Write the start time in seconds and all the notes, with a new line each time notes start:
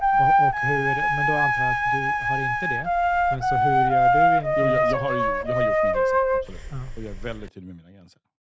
0.00 G5
0.52 G#5
2.84 F5
3.39 F#5
3.89 F5
4.42 D#5
4.92 C#5
5.45 D#5
5.94 C5